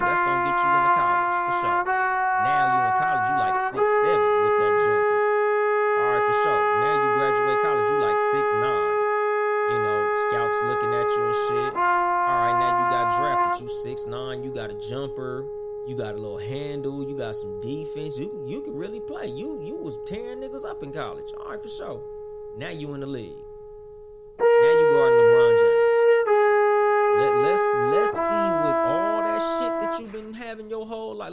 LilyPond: \new Staff \with { instrumentName = "trombone" } { \time 4/4 \tempo 4 = 64 f'2 fis'2 | gis'1~ | gis'1~ | gis'8 f'2 gis'4.~ |
gis'1~ | gis'1~ | gis'2 ais'2 | gis'2 e'2 | }